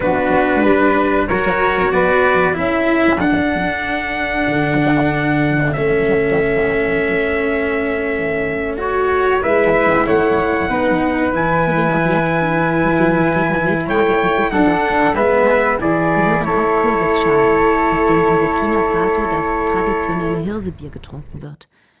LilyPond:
<<
  \new Staff \with { instrumentName = "trumpet" } { \time 4/4 \tempo 4 = 94 b'2 cis''4 d''4 | e''4 fis''2.~ | fis''4 e''2.~ | e''4.~ e''16 cis''4 e''4 fis''16~ |
fis''4.~ fis''16 gis''2~ gis''16~ | gis''4.~ gis''16 g''4 fis''4 e''16~ | e''8. d''4 cis''2~ cis''16~ | cis''1 | }
  \new Staff \with { instrumentName = "flute" } { \time 4/4 fis'4 b'4 ais'4 b'4 | a'1~ | a'1~ | a'2~ a'8. b'4 cis''16~ |
cis''8. b'2.~ b'16~ | b'4.~ b'16 cis''4 a'4 b'16~ | b'8. gis'4 a'2~ a'16~ | a'1 | }
  \new Staff \with { instrumentName = "cello" } { \time 4/4 d'2 fis'2 | e'4 d'2.~ | d'4 cis'2.~ | cis'4.~ cis'16 fis'4 e'4~ e'16~ |
e'8. dis'4 e'2~ e'16~ | e'2~ e'8. d'4 b16~ | b8. e'2.~ e'16~ | e'1 | }
  \new Staff \with { instrumentName = "tuba" } { \time 4/4 b4 g4 fis4 b4 | cis'4 d'2 d4~ | d4 a2.~ | a2~ a8. gis4 a16~ |
a8. b4 e2~ e16~ | e4.~ e16 a4 d'4 gis16~ | gis8. e4 a2~ a16~ | a1 | }
>>